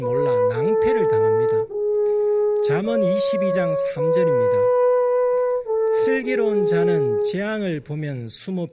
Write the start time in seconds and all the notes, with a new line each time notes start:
0.00 B4
0.54 A4
1.69 G#4
2.84 C#5
3.96 B4
5.65 A4
6.23 G#4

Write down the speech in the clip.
몰라 낭패를 당합니다. 잠언 22장 3절입니다. 슬기로운 자는 재앙을 보면 숨어